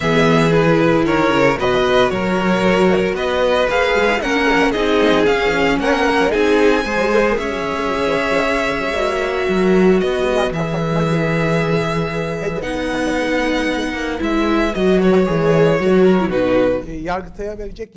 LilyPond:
<<
  \new Staff \with { instrumentName = "violin" } { \time 4/4 \tempo 4 = 114 e''4 b'4 cis''4 dis''4 | cis''2 dis''4 f''4 | fis''4 dis''4 f''4 fis''4 | gis''2 e''2~ |
e''2. dis''4 | e''1 | fis''2. e''4 | dis''8 cis''2~ cis''8 b'4 | }
  \new Staff \with { instrumentName = "violin" } { \time 4/4 gis'2 ais'4 b'4 | ais'2 b'2 | ais'4 gis'2 ais'4 | gis'4 c''4 cis''2~ |
cis''2 ais'4 b'4~ | b'1~ | b'1~ | b'2~ b'8 ais'8 fis'4 | }
  \new Staff \with { instrumentName = "viola" } { \time 4/4 b4 e'2 fis'4~ | fis'2. gis'4 | cis'4 dis'4 cis'2 | dis'4 gis'2.~ |
gis'4 fis'2. | gis'1 | dis'2. e'4 | fis'4 gis'4 fis'8. e'16 dis'4 | }
  \new Staff \with { instrumentName = "cello" } { \time 4/4 e2 dis8 cis8 b,4 | fis2 b4 ais8 gis8 | ais4 c'4 cis'4 ais4 | c'4 gis4 cis'2~ |
cis'4 ais4 fis4 b4 | e1 | b2~ b8 ais8 gis4 | fis4 e4 fis4 b,4 | }
>>